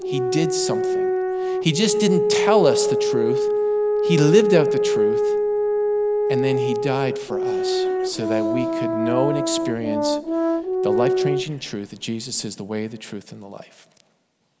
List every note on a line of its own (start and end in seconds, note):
0.00 1.67 F#4
1.67 7.28 G#4
7.28 8.11 F#4
8.12 9.79 E4
9.81 10.22 D4
10.22 10.62 E4
10.62 11.46 F#4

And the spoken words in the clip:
He did something. He just didn't tell us the truth, he lived out the truth, and then he died for us so that we could know and experience the life changing truth that Jesus is the way, the truth, and the life.